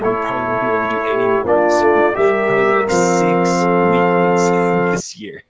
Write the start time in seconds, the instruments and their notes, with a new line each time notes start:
0.00 tuba A3, trombone E4, horn A4, trumpet C#5
1.08 horn G4
1.43 tuba A#3, trombone D4, horn F4, trumpet D5
1.79 tuba A3
2.13 tuba G3, trombone G4, horn A#4, trumpet E5
2.85 tuba F3, trombone C4, trumpet F5
3.57 horn A4